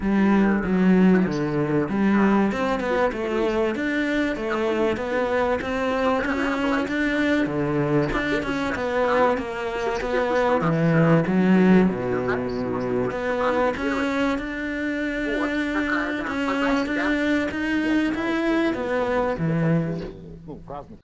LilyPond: \new Staff \with { instrumentName = "cello" } { \time 4/4 \tempo 4 = 96 g4 fis4 d4 g4 | c'8 b8 a4 d'4 a4 | b4 c'4 cis'4 d'4 | d4 d'8 cis'8 b4 ais4 |
b4 e4 fis4 b,4~ | b,4 b4 cis'4 d'4~ | d'2 cis'4 d'4 | dis'4 e'4 b4 e4 | }